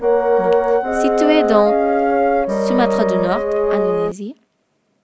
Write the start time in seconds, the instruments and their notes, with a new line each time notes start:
0.00 bassoon A#3, horn A#4 C#5, flute F#5
0.81 bassoon C4, horn G#4 D#5
1.64 bassoon C#4, flute F5
2.09 horn C#5
2.46 bassoon G3, horn A#4, flute D#5
3.30 bassoon G#3, horn G#4